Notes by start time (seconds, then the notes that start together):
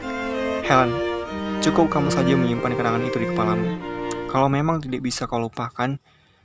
0.00 A3 C4 C5 F5
0.33 D#5
0.62 A#3 F4 A#4 D5
1.24 D#4 D#5
1.30 G3
1.89 F3 F4 D5
2.52 D#3 G4 C5
3.17 F3 F4
3.47 A4
3.65 D#4
3.79 A#2 D4 F4 A#4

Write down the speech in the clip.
Helen, cukup kamu saja menyimpan kenangan itu di kepalamu. Kalau memang tidak bisa kau lupakan,